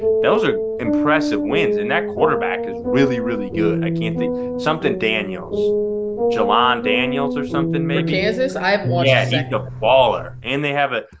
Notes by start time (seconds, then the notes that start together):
0.00 A3
0.84 D4
1.48 G#3
2.16 A#3
2.84 B3
3.53 E3
4.15 B3
4.81 F#3
5.51 G#3
6.17 A#3
6.82 B3
7.50 E3
8.18 F#3
8.83 B2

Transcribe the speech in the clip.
those are impressive wins, and that quarterback is really, really good. I can't think something Daniels, Jalon Daniels or something for maybe. Kansas, I haven't watched. Yeah, he's a baller, and they have a,